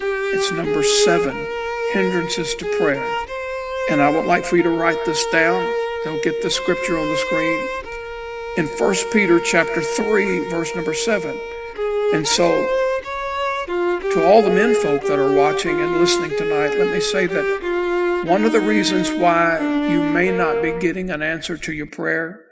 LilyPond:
\new Staff \with { instrumentName = "violin" } { \time 4/4 \tempo 4 = 92 g'4 gis'4 ais'2 | gis'8 ais'8 c''2 ais'4~ | ais'2 c''2 | ais'1~ |
ais'2 gis'8. ais'16 c''4 | cis''4 f'8 g'8 gis'4 g'4 | f'4 gis'4. g'8 f'4 | dis'2 d'4 ais4 | }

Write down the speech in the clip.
It's number seven hindrances to prayer. And I would like for you to write this down. They'll get the scripture on the screen in 1 Peter chapter 3, verse number 7. And so, to all the men folk that are watching and listening tonight, let me say that one of the reasons why you may not be getting an answer to your prayer,